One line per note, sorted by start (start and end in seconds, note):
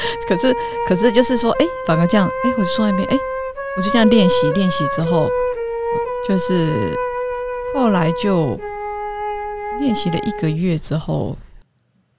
0.00 1.51 A#4
1.53 3.54 C5
3.55 4.00 C#5
4.00 4.51 B4
4.51 5.01 C#5
5.04 5.54 B4
5.55 6.05 A#4
6.05 8.57 B4
8.58 10.60 G#4